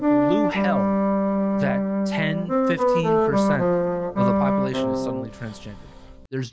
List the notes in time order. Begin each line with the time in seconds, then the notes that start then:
0.00 D4
0.53 G3
2.47 C4
2.77 B3
3.02 A3
3.31 G3
3.57 F3
4.14 G3
4.70 C3